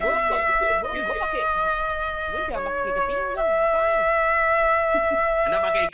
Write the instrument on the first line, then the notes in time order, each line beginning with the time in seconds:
flute
0.00 E5
0.83 D#5
2.53 C#5
3.36 E5